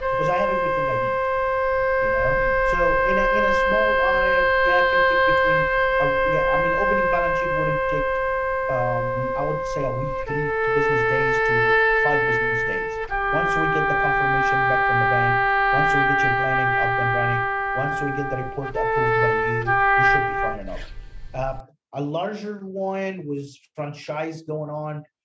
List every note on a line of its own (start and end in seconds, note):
0.00 10.26 C5
10.26 13.07 A4
13.09 18.71 G4
18.74 19.65 A4
19.65 20.59 G4